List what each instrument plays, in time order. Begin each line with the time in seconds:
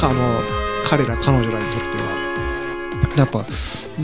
0.00 bassoon G#3, clarinet G#4, oboe C5, flute D#5
1.09 bassoon C#3, clarinet F4, oboe G#4, flute C#5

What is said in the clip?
かあの彼ら彼女らにとっては。やっぱ